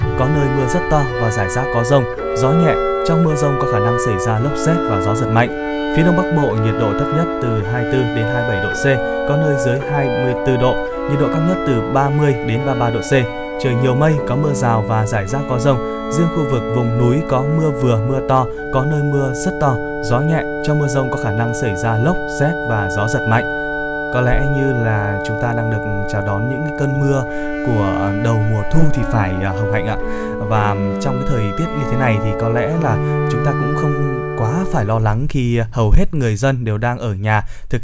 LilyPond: <<
  \new Staff \with { instrumentName = "oboe" } { \time 4/4 \tempo 4 = 55 d''2 e''4 d''4 | e''4 fis''4 e''4 fis''4~ | fis''4 g''8 fis''8 e''4 fis''4~ | fis''4 e''2.~ |
e''4 fis''2.~ | fis''1~ | fis''1 | e''2 d''2 | }
  \new Staff \with { instrumentName = "horn" } { \time 4/4 a'4 b'4 cis''4 b'4 | a'2.~ a'8 b'8 | cis''4 b'4. a'4. | b'2 a'2~ |
a'1~ | a'1~ | a'2. b'4~ | b'4 a'2. | }
  \new Staff \with { instrumentName = "horn" } { \time 4/4 fis'2 g'4 fis'4 | e'4 d'4 e'4 d'4 | cis'4 d'4 e'4 d'4~ | d'2 cis'2~ |
cis'4 d'2.~ | d'1~ | d'1~ | d'4 cis'4 fis'2 | }
  \new Staff \with { instrumentName = "double bass" } { \time 4/4 d'4 b4 ais4 b4 | cis'4 d'4 cis'4 d'4 | ais4 b4 cis'4 d'8 cis'8 | b8 a8 g4 a2~ |
a4 d2.~ | d1~ | d4 d'4. cis'8 b8 a8 | g4 a4 d2 | }
>>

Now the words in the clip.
có nơi mưa rất to và rải rác có rông, gió nhẹ, trong mưa rông có khả năng xảy ra lốc xét và gió giật mạnh. Phía Đông Bắc Bộ nhiệt độ thấp nhất từ 24 đến 27 độ C, có nơi dưới 24 độ, nhiệt độ cao nhất từ 30 đến 33 độ C. Trời nhiều mây, có mưa rào và rải rác có rông. Riêng khu vực vùng núi có mưa vừa, mưa to, có nơi mưa rất to, gió nhẹ. Trong mưa rông có khả năng xảy ra lốc, xét và gió giật mạnh có lẽ như là chúng ta đang được chào đón những cái cơn mưa của ờ, đầu mùa thu thì phải ờ, hồng hạnh ạ. Và trong cái thời tiết như thế này thì có lẽ là chúng ta cũng không quá phải lo lắng khi hầu hết người dân đều đang ở nhà thực